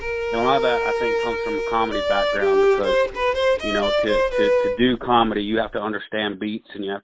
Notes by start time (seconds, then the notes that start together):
0.00 A#4
1.91 D5
2.39 G4
2.83 C5
3.14 B4
3.34 C5
3.60 D#5
3.82 D5
4.07 C5
4.31 B4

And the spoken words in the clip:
And a lot of that i think comes from a comedy background because you know to to to do comedy you have to understand beats and you have